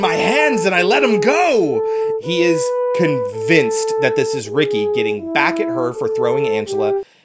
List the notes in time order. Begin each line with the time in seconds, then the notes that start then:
0.00 A4
0.74 G#4
1.50 A4
2.23 B4
3.32 A4
4.44 G#4
5.17 E4
5.93 A4
6.66 G4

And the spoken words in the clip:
my hands and I let him go." He is convinced that this is Ricky getting back at her for throwing Angela